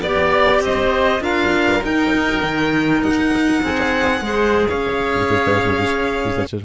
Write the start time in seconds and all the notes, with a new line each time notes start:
0.00 B3 G4 D5
0.59 C4 C5 D#5
1.20 D4 F4 A#4 F5
1.83 D#4 G5
2.43 D#3
3.01 D#4 F#5
3.62 C4 G#4
4.20 G#3 G#4 C5
4.69 C#4 C#5 F5